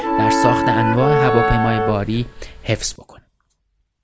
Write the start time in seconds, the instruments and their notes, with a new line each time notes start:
0.00 bassoon C#4, clarinet E4, oboe A4, flute A5
0.75 oboe B4
0.96 bassoon A3, clarinet A4, oboe C#5, flute F#5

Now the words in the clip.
در ساخت انواع هواپیمای باری حفظ بکنه.